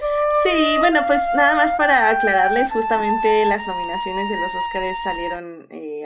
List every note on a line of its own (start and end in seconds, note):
0.00 0.45 D5
0.45 0.90 D#5
0.90 1.78 F5
1.78 2.68 G5
2.69 3.56 A5
3.56 5.35 A#5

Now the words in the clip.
Sí, bueno, pues nada más para aclararles, justamente las nominaciones de los Oscars salieron eh,